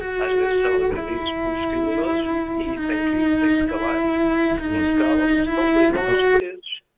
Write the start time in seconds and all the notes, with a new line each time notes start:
0.00 F#4
0.96 E4
2.76 D#4
3.67 E4
4.58 D#4
5.46 E4
5.96 F#4